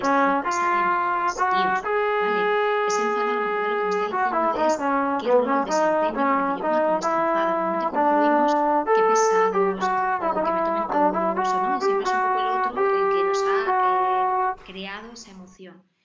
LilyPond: \new Staff \with { instrumentName = "trombone" } { \time 4/4 \tempo 4 = 132 cis'4 f'2 fis'4 | gis'1~ | gis'4 fis'8 e'8 dis'8 cis'4 b8 | cis'8 dis'4 cis'4 dis'4 e'8~ |
e'4. d'2 a'8~ | a'4 g'8 fis'4 e'16 dis'16 e'4 | d'8 e'8 fis'4 g'8 fis'4. | g'2 fis'2 | }